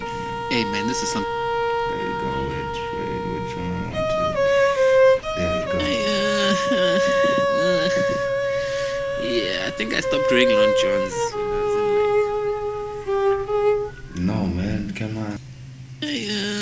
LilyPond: \new Staff \with { instrumentName = "violin" } { \time 4/4 \tempo 4 = 138 ais'1~ | ais'1~ | ais'4 dis''4 cis''4 c''4 | dis''4 cis''2.~ |
cis''1~ | cis''2. c''4~ | c''4. ais'8 gis'2~ | gis'2 g'4 gis'4 | }